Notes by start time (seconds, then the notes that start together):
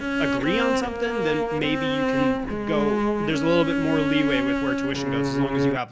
0.00 C#4
0.43 C4
0.84 A#3
1.62 C4
2.49 G#3
3.30 C#4
4.94 C#3